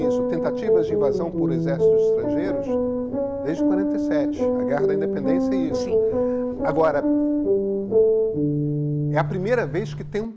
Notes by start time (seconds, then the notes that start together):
0.00 B3
0.64 A3
0.89 G#3
1.11 F#3
1.33 E3
1.78 A3
2.22 D4
2.46 C#4
2.66 B3
3.12 C#4
3.56 D4
4.38 B3
4.78 G3
5.23 C4
5.70 B3
5.88 A3
6.11 B3
6.58 C#4
7.01 D4
7.44 G3
7.91 A3
8.33 D3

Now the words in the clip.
isso. Tentativas de invasão por exércitos estrangeiros, desde 47. A Guerra da Independência é isso. Sim. Agora, é a primeira vez que tem um